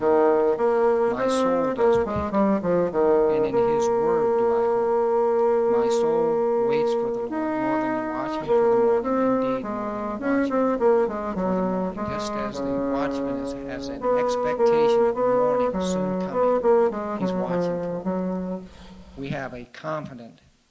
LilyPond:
\new Staff \with { instrumentName = "bassoon" } { \time 4/4 \tempo 4 = 103 dis4 ais4 c'4 ais8 gis8 | g8 f8 dis4 ais2~ | ais1~ | ais8 dis'2 ais4 c'8~ |
c'8 gis4 cis'8 c'8 ais8 gis8 fis8~ | fis8 gis4 cis2~ cis8 | b4 ais4 b4 fis4 | b8 ais8 gis8 fis8 f4 fis4 | }